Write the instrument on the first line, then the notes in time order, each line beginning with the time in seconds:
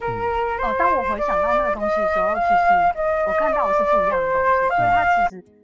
flute
0.00 A#4
0.57 C5
1.17 D5
1.78 D#5
2.34 F5
2.94 D#5
3.53 D5
4.11 C5
4.70 F5